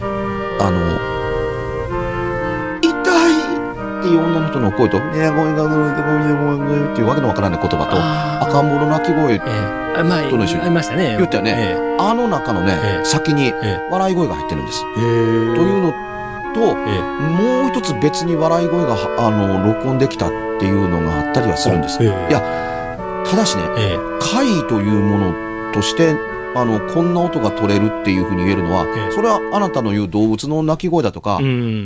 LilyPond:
<<
  \new Staff \with { instrumentName = "flute" } { \time 4/4 \tempo 4 = 64 d''4 c''2 ais'4 | dis''4 c''4 ais'4 dis''4 | f''2 dis''4 f''4~ | f''4 g''2 ais''4~ |
ais''8 gis''2 a''8 gis''8 d''8~ | d''8 e''4 cis''4 fis''4 e''8~ | e''8 d''2 cis''4.~ | cis''8 d''8 e''4 cis''2 | }
  \new Staff \with { instrumentName = "oboe" } { \time 4/4 ais'2 a'4 f'4 | ais'4 gis'8 g'8 f'4 ais'4 | c''4 ais'8 gis'8 g'4 c''4 | ais'2. dis''4~ |
dis''4. cis''2 b'8~ | b'4. a'2 gis'8~ | gis'8 a'4 b'4 a'4.~ | a'4 b'4 a'2 | }
  \new Staff \with { instrumentName = "clarinet" } { \time 4/4 g'2 f'8 dis'8 d'4 | dis'2 d'4 dis'4~ | dis'4 d'4 dis'2 | d'4 dis'2 fis'4~ |
fis'4. f'4 fis'4.~ | fis'8 e'2 d'8 cis'8 b8~ | b8 fis'4 e'2~ e'8 | fis'4 e'2. | }
  \new Staff \with { instrumentName = "bassoon" } { \time 4/4 g8 f8 dis4 f4 ais,4 | g4 gis2 g4 | gis4 ais4 c'8 ais8 gis4 | ais4 dis2 dis'4 |
ais8 b8 gis8 cis'4 fis4 b8 | a8 gis4 a4 d4 e8~ | e8 fis4 gis4 a4. | gis8 fis8 gis4 a2 | }
>>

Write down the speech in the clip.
あの、痛いっていう女の人の声と、ねえ、ごめん、ごめん、ごめん、ごめん、ごめんっていうわけのわからない言葉と、赤ん坊の泣き声との一緒に。ありましたね。言ったよね、えあの中のね、ええ。先にええ。笑い声が入ってるんです。というのと、えもう一つ別に笑い声がは、あの、録音できたっていうのがあったりはするんです。いや、ただしね、え。怪異というものとして、あの、こんな音が取れるっていうふうに言えるのは、ええ。それはあなたの言う動物の鳴き声だとか、うん。